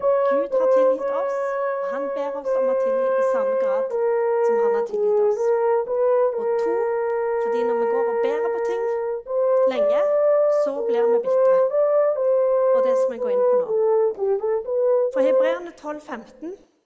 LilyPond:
\new Staff \with { instrumentName = "horn" } { \time 4/4 \tempo 4 = 123 cis''4 c''4 cis''2~ | cis''4 c''2. | ais'2 gis'4 ais'4 | b'4 ais'2.~ |
ais'2. c''4 | d''2 ais'4 c''4 | d''4 c''2 b'4 | a'4 g'8 a'8 b'4 c''4 | }